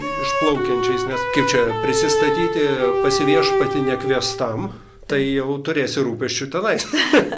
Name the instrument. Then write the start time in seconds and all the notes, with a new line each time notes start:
violin
0.00 C#5
0.54 F#4
1.11 B4
1.68 A4
2.78 G4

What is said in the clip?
išplaukiančiais, nes kaip čia prisistatyti pasiviešpati nekviestam, tai jau turėsi rūpeščių tenais.